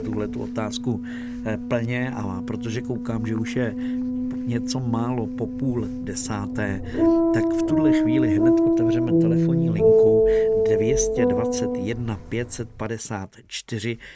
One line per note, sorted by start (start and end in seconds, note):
0.00 6.98 B3
6.98 7.67 E4
7.68 8.38 D#4
8.39 9.07 E4
9.07 9.77 E3
9.78 11.16 A3
11.16 11.86 B3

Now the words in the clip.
tuhle tu otázku eh, plně a protože koukám, že už je něco málo po půl desáté, tak v tuhle chvíli hned otevřeme telefonní linku 221 554